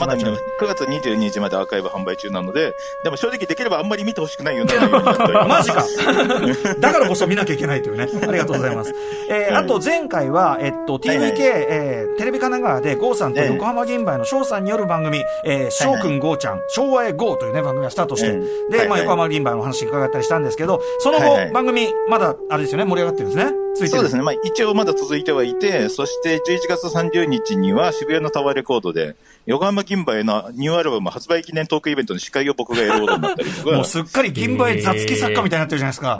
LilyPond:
\new Staff \with { instrumentName = "horn" } { \time 4/4 \tempo 4 = 67 c''2 cis''2~ | cis''4 c''4~ c''16 gis'4.~ gis'16~ | gis'2~ gis'8. fis'8 e'8.~ | e'16 a'4 gis'2 cis''8.~ |
cis''16 dis''4 cis''2 c''8. | gis'2 a'4 b'4 | a'4 g'2 a'8 g'8 | fis'4 b'4 a'2 | }